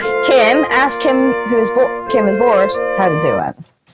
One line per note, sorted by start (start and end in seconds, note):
0.00 0.68 A3
0.00 3.40 F4
0.00 0.68 C5
0.00 0.35 F5
0.37 0.68 D#5
0.68 2.06 A#3
0.68 2.04 A#4
0.68 2.04 D5
2.05 2.72 A3
2.05 2.73 C5
2.05 3.08 C5
2.72 3.40 A#3
2.72 3.40 D5
3.08 3.40 A#4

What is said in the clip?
Kim ask him who's bo- Kim is bored how to do it.